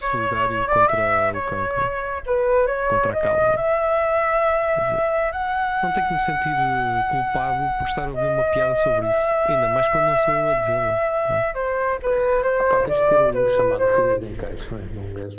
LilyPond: \new Staff \with { instrumentName = "flute" } { \time 4/4 \tempo 4 = 135 cis''4. d''8 e''4 cis''4~ | cis''4 b'4 cis''4 dis''4 | e''1 | fis''1~ |
fis''2~ fis''16 dis''4.~ dis''16~ | dis''16 e''2.~ e''8.~ | e''2 c''4 b'4 | c''4 d''4 b'4 c''4 | }